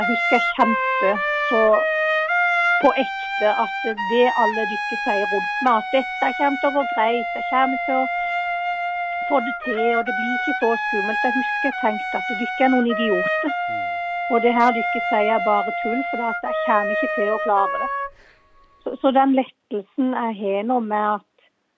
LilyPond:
\new Staff \with { instrumentName = "trumpet" } { \time 4/4 \tempo 4 = 106 f''4 c''4 d''4 dis''4 | f''4 g''2 ais''4 | gis''2 fis''2 | f''1~ |
f''4 dis''16 f''8 fis''4 gis''4~ gis''16~ | gis''8. fis''2 dis''4 f''16~ | f''1~ | f''4 dis''2 cis''4 | }